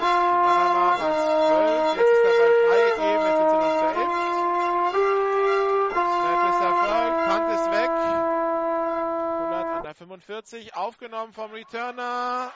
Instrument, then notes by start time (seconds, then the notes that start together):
trombone
0.00 F4
0.99 D#4
1.97 A#4
2.96 D#4
3.94 F4
4.93 G4
5.94 F4
6.89 E4